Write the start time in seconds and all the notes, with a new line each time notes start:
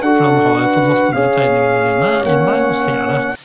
0.00 D4 F#4 A4 F#5
0.61 B4
1.12 C#4 G#4 C#5 F5
2.22 A#3 C#4 F#5